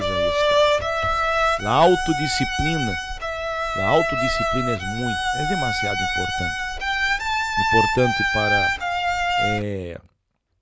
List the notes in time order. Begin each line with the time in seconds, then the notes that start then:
0.00 D5
0.81 E5
1.59 F#5
3.21 E5
4.79 F#5
6.80 G5
7.19 A5
7.97 G5
8.80 F5